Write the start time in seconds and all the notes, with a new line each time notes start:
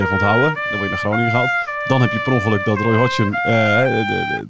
0.00 A#4
0.55 D5
1.11 F5
1.66 D5
2.75 C5
3.32 F5
3.84 G5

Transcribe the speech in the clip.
even onthouden. Dan word je naar Groningen gehaald. Dan heb je per ongeluk dat Roy Hodgson, eh, de, de,